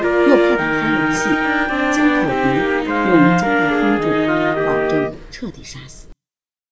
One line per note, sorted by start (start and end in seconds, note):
0.00 0.58 A#3
0.00 0.56 F4
0.00 1.68 A#4
0.00 0.57 D5
0.56 1.15 D#3
0.56 1.70 D#4
0.56 2.83 G5
1.17 1.44 D#4
1.44 1.69 D4
1.68 1.97 C4
1.68 2.27 D4
1.68 2.25 D5
2.00 2.28 B3
2.27 2.56 C4
2.27 3.42 D#4
2.27 2.84 G4
2.56 2.85 A#3
2.85 3.14 G#3
2.85 3.42 C5
2.85 3.98 F5
3.14 3.43 F3
3.42 3.98 A#3
3.42 4.00 D4
3.42 3.70 A#4
3.71 4.27 G#4
3.98 5.11 D#3
3.98 4.56 D#4
3.98 5.12 D#5
4.27 4.55 F4
4.56 5.12 A#3
4.56 5.12 G4